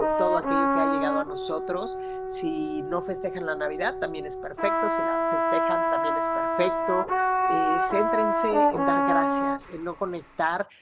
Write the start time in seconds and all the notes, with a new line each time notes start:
0.00 D#4
0.43 C#4
1.26 F#4
4.57 E4
7.08 F#4
7.90 E4
8.52 D4
8.76 C#4